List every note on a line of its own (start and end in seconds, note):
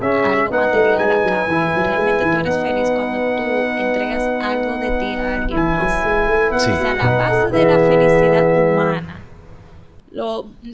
0.00 0.49 C#4
0.00 0.50 C#4
0.00 0.49 G#4
0.00 0.50 E5
0.49 0.72 B3
0.49 1.49 D#4
0.49 6.76 B4
0.49 0.98 F#5
0.72 0.96 A3
0.98 1.23 G#3
0.98 2.44 G#5
1.23 1.47 F#3
1.47 1.71 E3
1.47 2.45 E4
1.75 1.95 F#3
1.95 2.20 G#3
2.21 2.43 E3
2.43 5.50 B3
2.43 5.50 D#4
2.43 5.52 F#5
5.50 5.77 E3
5.50 6.98 E4
5.50 6.51 G#5
5.79 6.03 F#3
6.03 6.27 G#3
6.27 6.50 A3
6.50 6.99 B3
6.50 7.49 F#5
6.76 7.01 F#4
7.01 7.50 B2
7.01 7.50 D#4
7.01 7.25 B4
7.28 7.52 A4
7.50 9.00 E3
7.50 8.97 B3
7.50 9.00 G#4
7.50 8.99 E5